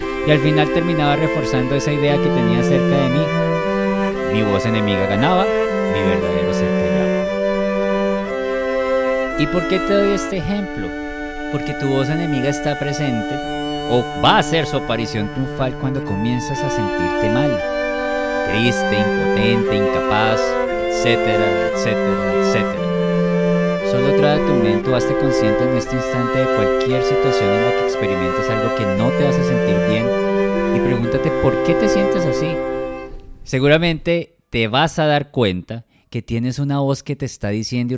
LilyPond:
<<
  \new Staff \with { instrumentName = "violin" } { \time 4/4 \tempo 4 = 58 c''2 d''2 | e''2 d''2 | e''2 fis''2~ | fis''2.~ fis''8 a''8~ |
a''4 g''2 e''4 | f''4 e''4 d''2 | c''4 e''4 f''4 e''4 | d''2 c''2 | }
  \new Staff \with { instrumentName = "violin" } { \time 4/4 g'4 a'2 b'4 | c''2. b'4 | c''4 a'2.~ | a'1 |
d''2 c''8 b'8 c''4~ | c''2. b'4 | g'4 c''4 d''4 c''4~ | c''4 b'4 g'2 | }
  \new Staff \with { instrumentName = "viola" } { \time 4/4 e'2 f'4 g'4~ | g'4 a'2 g'4~ | g'4 e'4 d'2~ | d'1 |
f'4 d'4 g'2 | f'4 g'4 a'4 g'8 f'8 | e'4 g'2. | a'4 g'8 f'8 e'2 | }
  \new Staff \with { instrumentName = "cello" } { \time 4/4 c'4 a4 f4 e8 g8 | c'8 b8 a8 g8 fis4 g4 | c'4 cis'4 d'2~ | d'4 d2. |
d'4 b4 g4 c'8 b8 | a4 g4 f4 g4 | c4 c'4 b4 c'4 | f4 g4 c2 | }
>>